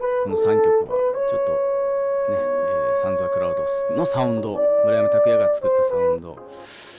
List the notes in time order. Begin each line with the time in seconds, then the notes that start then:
0.00 B4
0.29 A4
0.89 B4
1.14 C#5
4.54 D5
5.62 C5
5.90 B4